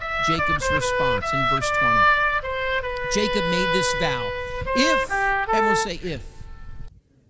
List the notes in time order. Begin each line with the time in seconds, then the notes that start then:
0.00 E5
0.38 D5
0.60 C5
0.80 B4
1.21 E5
1.60 D5
2.43 C5
2.82 B4
4.65 C5
5.09 G4
5.47 A4